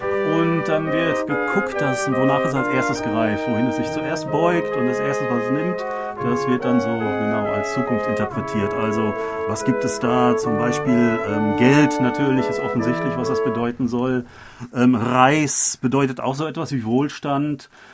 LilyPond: <<
  \new Staff \with { instrumentName = "trumpet" } { \time 4/4 \tempo 4 = 141 d''2 dis''4 f''4 | g''4 dis''4 f''4 g''4~ | g''2 dis''2~ | dis''2~ dis''8 cis''4 fis''8~ |
fis''4. e''4 dis''4 cis''8~ | cis''2~ cis''8 b'4 cis''8~ | cis''8 d''4 e''4 fis''4.~ | fis''4 e''4 d''4 cis''4 | }
  \new Staff \with { instrumentName = "horn" } { \time 4/4 b'2 c''4 b'8 c''8 | d''4 c''4 ais'2~ | ais'2 c''2~ | c''2~ c''8 gis'4 cis''8~ |
cis''8 dis''4. cis''8 c''4 gis'8~ | gis'4. a'4 b'4 a'8~ | a'1~ | a'4 b'4 a'8 gis'8 a'4 | }
  \new Staff \with { instrumentName = "trombone" } { \time 4/4 g'2. gis'4 | g'2 f'4 dis'4~ | dis'2. gis'4~ | gis'4. fis'4 f'4 cis'8~ |
cis'8 gis'2~ gis'8. fis'16 e'8~ | e'1~ | e'8 fis'4 e'4 d'4.~ | d'4. b8 e'2 | }
  \new Staff \with { instrumentName = "tuba" } { \time 4/4 g2 c'8 dis'8 d'8 c'8 | b8 g8 c'4 d'4 dis'4~ | dis'4 dis4 gis2~ | gis2~ gis8 cis4 ais8~ |
ais8 c'4 cis'4 gis4 cis8~ | cis8 cis'8 b8 a4 gis4 a8~ | a8 d4 cis'4 d'4.~ | d'4 gis4 e4 a4 | }
>>